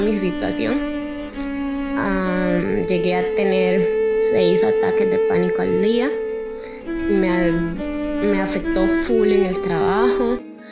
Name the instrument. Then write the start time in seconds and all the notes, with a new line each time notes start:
viola
0.00 D4
1.34 C#4
2.24 D4
2.64 A4
6.86 E4
7.77 D4
8.64 E4
9.06 F#4
9.51 G4